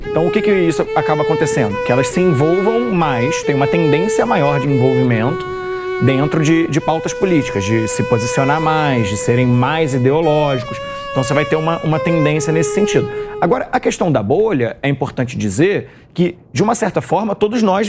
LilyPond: \new Staff \with { instrumentName = "violin" } { \time 4/4 \tempo 4 = 141 gis'2 a'2 | b'4 fis'2 b'4 | a'2 b'4 a'4 | fis'1 |
b'1~ | b'1 | dis''4 cis''2. | c''4 gis'2. | }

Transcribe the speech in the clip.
Então, o que, que isso acaba acontecendo? Que elas se envolvam mais, tem uma tendência maior de envolvimento dentro de, de pautas políticas, de se posicionar mais, de serem mais ideológicos. Então você vai ter uma, uma tendência nesse sentido. Agora, a questão da bolha, é importante dizer que, de uma certa forma, todos nós